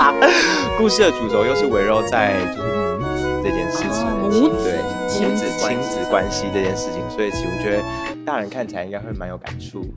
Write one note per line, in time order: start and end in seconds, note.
0.00 0.43 A#3
0.00 0.41 C#4
0.00 0.41 F4
0.00 0.42 A#4
0.41 0.84 F#3
0.41 1.27 F#4
0.41 0.84 A#4
0.41 0.85 C#5
0.84 1.26 B3
0.84 1.67 B4
0.84 1.27 D#5
1.28 1.49 A#3
1.28 1.69 G#4
1.28 1.70 F5
1.50 1.71 G#3
1.67 2.14 A#3
1.67 1.90 F#4
1.67 2.10 C#5
1.67 1.92 F#5
1.94 2.10 F4
1.94 2.14 A#5
2.10 2.57 C4
2.10 2.53 D#4
2.10 2.57 D#5
2.10 2.54 G#5
2.54 3.00 C#4
2.54 2.99 G#4
2.54 3.20 C#5
2.54 2.97 E5
3.00 3.44 D#4
3.00 3.42 F#4
3.00 3.43 F#5
3.20 3.84 B4
3.42 4.71 E4
3.42 3.64 E4
3.42 4.28 G#5
3.64 3.86 D#4
3.85 4.05 C#4
3.85 4.71 C#5
4.05 4.27 B3
4.27 4.70 A3
4.27 7.28 F#5
4.70 7.28 B3
4.70 7.28 D#4
4.70 7.72 B4
7.28 8.14 E4
7.28 7.51 E4
7.28 7.70 G#5
7.51 7.72 D#4
7.70 8.14 C#4
7.70 8.14 C#5
7.70 8.13 A5